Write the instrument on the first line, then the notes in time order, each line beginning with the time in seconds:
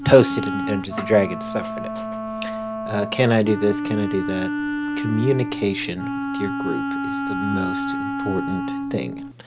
clarinet
0.00 C#4
0.88 A3
3.41 D4
5.93 C#4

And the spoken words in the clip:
posted in the Dungeons and Dragons subreddit. Uh, can I do this? Can I do that? Communication with your group is the most important thing